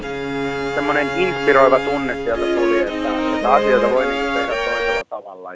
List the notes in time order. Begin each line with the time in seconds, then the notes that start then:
0.00 C#3 C#4 G#4 F5
2.32 C#4 F4 D#5
2.57 C#5
2.86 C4 D#4 D#5
3.16 A#4
3.40 G#3 G#4 C5
3.93 C#4 C#5 F5
4.50 A#3 A#4 G5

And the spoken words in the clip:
semmoinen inspiroiva tunne sieltä tuli, että, että asioita voi niin kuin tehdä toisella tavalla.